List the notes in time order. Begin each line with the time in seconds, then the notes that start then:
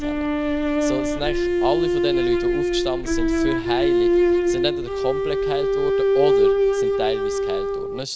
0.00 D4
1.22 F4
3.05 E4
3.65 F4
4.86 G4